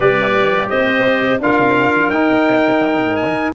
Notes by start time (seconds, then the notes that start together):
0.00 G3 G4 B4 D5
0.69 C4 C5 D#5
1.39 D4 F4 A#4 F5
2.10 D#4 G5
3.16 G#5